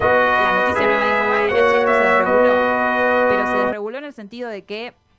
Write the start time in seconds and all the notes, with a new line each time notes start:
0.00 B3 F#4 B4 D#5
0.74 G#3 G#4 E5
1.48 A#3 F#4 C#5 F#5
1.86 E5
2.24 B3 B4 D#5